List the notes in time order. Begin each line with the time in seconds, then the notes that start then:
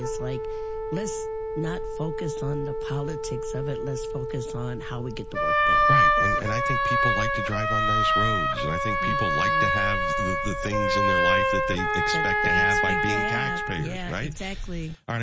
0.00 A4
5.33 D5
6.44 C#5
7.50 D#5
8.55 C#5
10.71 C5
11.76 G#4